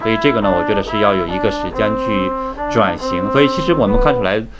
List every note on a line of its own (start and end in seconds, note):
0.00 0.42 E4
0.42 0.84 D4
0.87 1.29 E4
1.29 1.71 D4
1.72 2.56 C4
2.56 2.98 D4
2.99 3.84 C4
3.84 4.26 B3